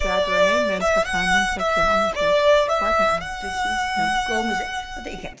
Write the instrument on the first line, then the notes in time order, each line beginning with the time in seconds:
violin
0.00 D5
0.80 E5
1.04 F#5
1.58 E5
2.15 D5
2.68 E5
3.20 F#5